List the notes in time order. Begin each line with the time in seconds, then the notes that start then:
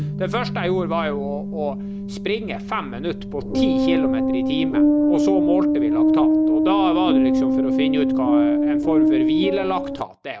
0.00 G3
3.53 C4
4.73 D4
5.89 D#4
7.06 C4
8.24 D4
8.83 D#4
9.40 C#4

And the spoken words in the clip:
det første jeg gjorde, var jo å, å springe fem minutter på ti km i timen. Og så målte vi laktat. Og da var det liksom for å finne ut hva en form for hvilelaktat er.